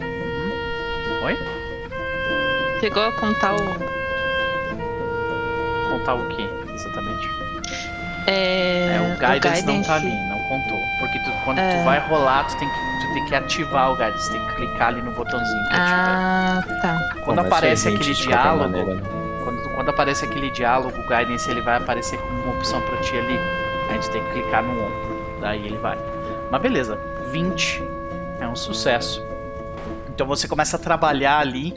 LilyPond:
\new Staff \with { instrumentName = "oboe" } { \time 4/4 \tempo 4 = 63 ais'2 c''4 cis''4 | c''4 ais'2 dis''4 | f''2 g''2~ | g''4 ais''4 dis''2 |
f''4 fis''8 f''8 dis''2 | cis''2 dis''4 c''4~ | c''2. cis''4~ | cis''1 | }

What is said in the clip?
Uhum. Oi? Chegou a contar o. Contar o que, exatamente? É, É, o guidance, não tá guidance. ali, não contou. Porque tu- quando É. tu vai rolar, tu tem, que, tu tem que ativar o guidance, tem que clicar ali no botãozinho que ativa. Ah, tá. Quando Bom, aparece foi 20 aquele diálogo, maneira, né? quando, quando aparece aquele diálogo, o guidance ele vai aparecer como uma opção pra ti ali. A gente tem que clicar no ombro, daí ele vai. Mas beleza, 20 é um sucesso. Então você começa a trabalhar ali.